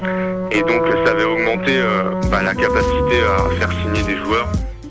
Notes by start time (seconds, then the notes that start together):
0.00 F#3
0.53 E3
1.52 F#3
2.55 B3
3.56 G#3